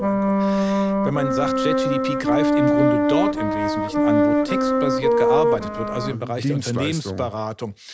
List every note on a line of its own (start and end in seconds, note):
0.00 1.11 G3
1.13 2.23 C4
2.23 3.34 D4
3.35 3.90 D#4
3.92 4.46 D4
4.46 5.01 C4
5.01 5.57 A#3
5.59 6.11 G#3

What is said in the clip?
ja. reinkommen. Wenn man sagt, JetGDP greift im Grunde dort im Wesentlichen an, wo textbasiert gearbeitet wird, also im also Bereich der Unternehmensberatung,